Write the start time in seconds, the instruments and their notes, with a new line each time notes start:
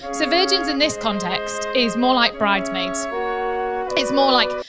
0.00 bassoon C#4, clarinet G#4, oboe C#5, flute F5
0.78 bassoon G#3, oboe C5, flute D#5
2.32 bassoon C#4, oboe C#5, flute E5
3.10 bassoon A#3, clarinet F#4, flute F#5
3.85 bassoon B3, oboe B4, flute D5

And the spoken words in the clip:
So, virgins in this context is more like bridesmaids. It's more like